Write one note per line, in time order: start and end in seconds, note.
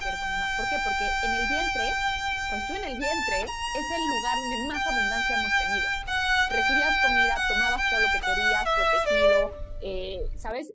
0.00 3.00 G5
3.00 3.43 A5
3.47 4.73 A#5
4.73 6.03 G5
6.07 6.49 F#5
6.49 7.36 G5
7.36 7.77 F#5
7.77 8.20 G5
8.22 8.65 F#5
8.65 9.05 E5
9.05 9.49 D5